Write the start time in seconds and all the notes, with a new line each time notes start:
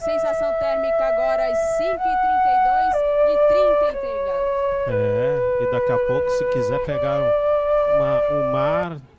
0.00 E5
1.96 F#5
2.93 D5
3.92 C#5
4.90 B4
6.88 D5